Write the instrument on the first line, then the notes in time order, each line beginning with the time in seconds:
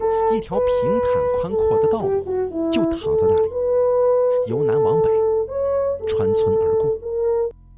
horn
0.00 A4
0.51 B4
1.49 A4
2.00 G4
2.25 F#4
2.50 E4
3.01 A4
3.50 B4
4.48 A4
5.47 C#5
6.00 A4
7.01 A#4